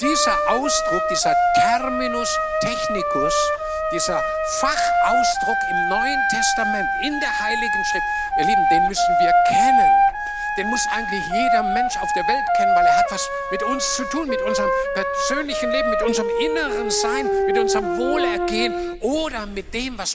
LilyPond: \new Staff \with { instrumentName = "flute" } { \time 4/4 \tempo 4 = 101 d''4 dis''4 f''4 dis''4~ | dis''4 d''4 dis''2 | f''4 g''2. | gis''2 g''4 f''4 |
g''4 gis''2 f''8 fis''8 | gis''4 f''4 cis''2 | c''4 cis''4 dis''4 ais'4 | gis'4 g'4 f'2 | }